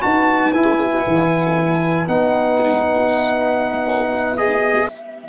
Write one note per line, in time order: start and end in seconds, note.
0.00 0.53 D#4
0.00 0.51 F#4
0.00 4.89 B4
0.00 0.53 A5
0.53 1.04 E4
0.53 2.08 E4
0.53 2.07 G#5
1.07 2.07 E3
2.07 4.89 B3
2.07 4.37 D#4
2.07 4.36 F#5
4.36 4.89 G#4
4.36 4.88 D#5